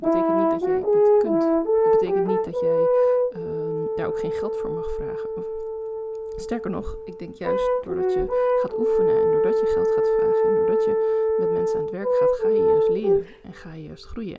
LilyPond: \new Staff \with { instrumentName = "horn" } { \time 4/4 \tempo 4 = 145 e'4. fis'8 gis'4 e'4 | a'4 g'8 a'8 b'2 | a'1~ | a'1~ |
a'2 b'4 fis'4 | b'4 a'2.~ | a'1~ | a'4 b'4 a'4. g'8 | }